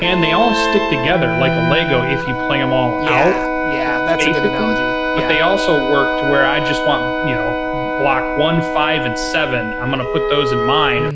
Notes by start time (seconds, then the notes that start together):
0.00 A3 E4 C5 A5
1.12 E3 B4 G5
2.24 B3 D#4 F#5
10.00 G#4 D#5